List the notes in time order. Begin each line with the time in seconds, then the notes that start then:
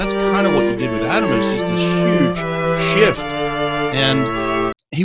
0.00 G3 G4 A#4 D5
0.39 F4
0.76 A3 E4 A4 C#5
1.20 G3
1.54 F3 F4 D5
2.35 E3 G4 B4 E5
2.77 C#5
3.15 D3 A4 D5 F5
3.94 A2 C#5 E5
4.34 G4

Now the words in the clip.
that's kind of what you did with adam. It was just this huge shift. And he